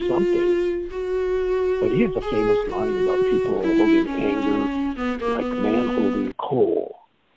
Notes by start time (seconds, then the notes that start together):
0.00 F4
0.90 F#4
2.22 G#4
2.70 F#4
3.63 E4
4.05 C#4
4.96 B3
5.20 A#3
5.39 B3